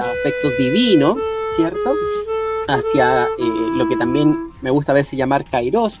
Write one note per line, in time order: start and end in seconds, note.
0.00 1.12 B4
1.13 1.69 A4
1.71 2.24 G#4
2.24 2.66 A4
2.68 2.82 G#4
2.82 3.37 A4
3.37 4.49 E4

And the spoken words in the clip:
aspectos divinos, ¿cierto? Hacia eh, lo que también me gusta a veces llamar Kairos,